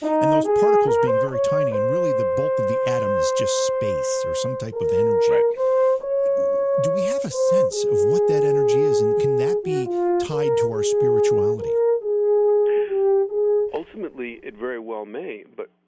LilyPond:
\new Staff \with { instrumentName = "horn" } { \time 4/4 \tempo 4 = 140 dis'4 gis'4 ais'8 c''8 cis''4 | c''1~ | c''2. ais'4~ | ais'4 c''4 cis''2~ |
cis''4 c''4 gis'2~ | gis'2~ gis'8 fis'8 f'4 | ais'4 gis'2 ais'4 | gis'2 g'4 gis'4 | }